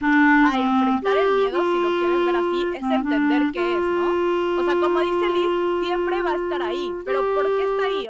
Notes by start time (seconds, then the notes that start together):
0.01 D4
0.51 C4
1.02 G4
1.51 F4
2.78 C4
3.02 D4
3.53 F4
7.05 G4